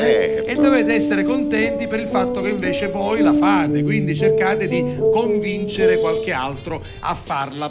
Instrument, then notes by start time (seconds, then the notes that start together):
tuba
0.00 A3
0.55 D4
1.60 C#4
2.10 B3
2.63 C#4
3.15 D4
3.66 D3
4.18 A3
4.70 B3
4.99 A3
5.22 G#3
5.78 A3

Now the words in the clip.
Certo. e dovete essere contenti per il fatto che invece voi la fate, quindi cercate di convincere qualche altro a farla